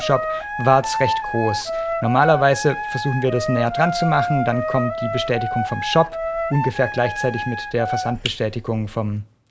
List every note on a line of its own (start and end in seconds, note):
0.00 0.40 D#5
0.40 0.81 G#5
0.81 1.21 A5
1.21 1.62 G#5
1.65 2.01 E5
2.01 2.42 F#5
2.45 3.26 G#5
3.26 3.67 D#5
3.68 4.49 F5
4.49 4.89 D#5
4.89 5.30 E5
5.31 5.67 F#5
5.67 6.08 G#5
6.11 6.51 E5
6.51 6.72 A5
6.72 7.74 G#5
7.76 8.17 F#5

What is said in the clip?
Shop, war jetzt recht groß. Normalerweise versuchen wir das näher dran zu machen, dann kommt die Bestätigung vom Shop ungefähr gleichzeitig mit der Versandbestätigung vom